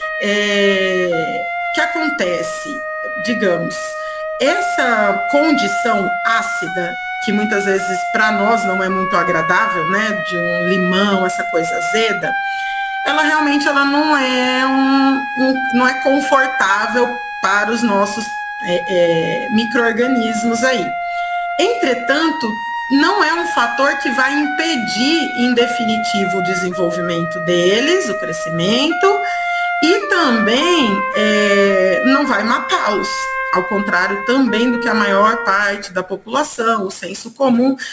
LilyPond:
\new Staff \with { instrumentName = "trumpet" } { \time 4/4 \tempo 4 = 54 dis''4 f''4 dis''2 | f''2 fis''4 f''4 | cis''4 dis''4 f''4 g''4 | gis''2 g''4 gis''4~ |
gis''2 f''2 | ais''4 gis''4 fis''4 f''4 | dis''2 f''4 d''8 c''8 | d''8 dis''8 c''2 ais'4 | }